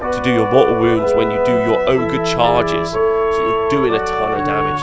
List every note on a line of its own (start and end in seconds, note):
0.00 0.49 B3
0.00 0.99 F#4
0.00 1.94 B4
0.00 0.96 D5
0.52 1.00 A3
0.96 1.46 G#3
0.96 1.95 B3
0.96 2.41 E5
1.46 1.95 F#3
1.94 2.92 E3
1.94 3.89 E4
1.94 2.42 A4
2.42 2.91 G#4
2.42 2.90 D5
2.91 3.87 A3
2.91 4.82 A4
2.91 3.87 C#5
3.87 4.35 F#3
3.87 4.82 F#4
3.87 4.36 D5
4.35 4.82 D3
4.35 4.82 C#5